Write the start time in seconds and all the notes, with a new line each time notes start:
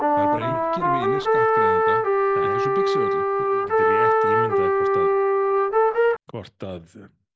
0.00 D4
0.40 E4
0.80 F4
1.01 G4
1.24 A4
2.04 G4
3.69 A4
4.49 G4
5.71 A4
5.94 A#4